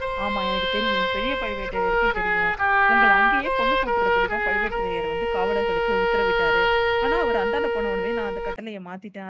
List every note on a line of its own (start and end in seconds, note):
0.00 1.71 C5
1.73 2.14 A#4
2.14 2.57 G#4
2.58 3.43 G4
3.43 3.86 C5
3.86 4.28 A#4
4.28 4.70 G#4
4.70 8.56 A#4